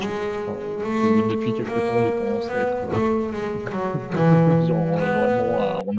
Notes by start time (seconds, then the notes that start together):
0.00 G#3
0.83 A3
1.67 A#3
2.48 B3
2.92 A3
3.32 G#3
3.72 F#3
4.15 E3
4.99 B3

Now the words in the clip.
je, enfin, depuis quelques temps, j'ai tendance à être euh, genre euh, vraiment en